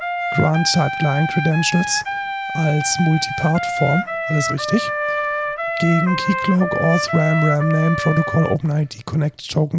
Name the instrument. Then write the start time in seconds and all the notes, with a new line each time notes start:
trumpet
0.00 F5
0.53 G5
1.52 G#5
2.05 G5
3.54 F5
4.06 E5
4.57 D5
5.57 E5
6.06 C5
6.59 D5
7.07 E5
7.59 D5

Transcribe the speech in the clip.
Grant Type Client Credentials als Multipart-Form, alles richtig, gegen Keycloak, Auth, RAM, RAM Name, Protocol, OpenID, Connect, Token,